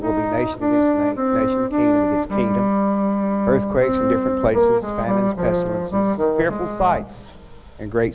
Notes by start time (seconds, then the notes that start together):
0.00 D#4
0.60 D4
1.15 C4
1.70 D4
2.29 G3
3.79 C4
4.53 A#3
4.81 G#3
5.06 G3
5.36 F3
5.90 G3
6.16 D#3
6.48 G#3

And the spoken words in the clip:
will be nation against na- nation, kingdom against kingdom, earthquakes in different places, famines, pestilences, fearful sights, and great